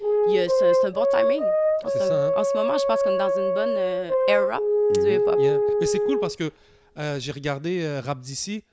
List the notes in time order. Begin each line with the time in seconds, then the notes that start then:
0.00 G#4
0.46 C5
0.93 C#5
1.37 D#5
1.83 C#5
4.08 C5
4.54 G#4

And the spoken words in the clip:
il y a- c'est un, bon timing. Que ça, hein. En ce moment, je pense qu'on est dans une bonne euh, era du Mhm. hip-hop. Yeah. Mais c'est cool parce que euh, j'ai regardé euh, Rap d'ici.